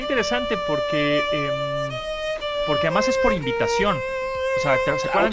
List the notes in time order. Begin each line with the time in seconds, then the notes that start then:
0.00 D5
1.90 D#5
2.41 D5
2.89 C5
3.42 A#4
3.85 C5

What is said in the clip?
interesante porque em, porque además es por invitación. O sea, ¿te- ¿se acuerdan